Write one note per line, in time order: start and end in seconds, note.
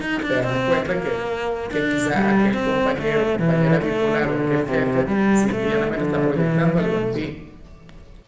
0.00 0.21 D#4
0.22 0.43 D4
0.43 0.85 C4
0.86 1.70 A#3
1.71 2.13 D4
2.14 2.54 G3
2.54 2.96 C4
2.98 3.39 A3
3.39 3.81 E3
3.81 4.23 A3
4.25 4.67 D3
4.67 5.06 C3
5.06 5.48 G3
5.51 5.93 A3
5.94 6.35 D3
6.35 6.77 E3
6.78 7.20 A3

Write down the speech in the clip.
Te darás cuenta que, que quizá aquel compañero, compañera bipolar o aquel jefe simplemente está proyectando algo en ti